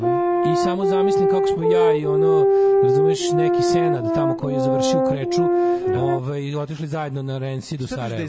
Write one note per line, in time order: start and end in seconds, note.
0.01 0.78 F4
0.78 1.58 G4
1.61 2.01 A4
2.02 3.18 G4
3.18 3.98 F4
3.98 4.38 E4
4.40 5.20 C4
5.21 5.80 F4
5.80 5.99 F#4
5.99 6.19 F4